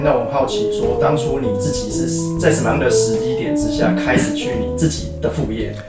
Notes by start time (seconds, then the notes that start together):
0.00 C#4
0.47 G#3
0.94 A#3
1.42 B3
1.90 E3
2.87 A3
3.45 D4
4.40 B3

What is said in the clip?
那我好奇说，当初你自己是在什么样的时机点之下开始去你自己的副业？